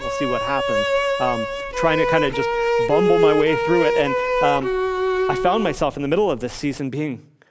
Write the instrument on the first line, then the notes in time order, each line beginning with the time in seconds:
violin
0.00 C#5
1.72 B4
2.32 A#4
2.89 G#4
3.46 A#4
4.03 B4
4.61 F#4